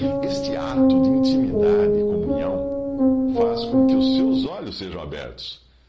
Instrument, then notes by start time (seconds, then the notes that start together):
tuba
0.00 C#4
0.74 C4
1.52 G#3
2.26 C#4
2.98 C4
3.35 A#3
3.71 C4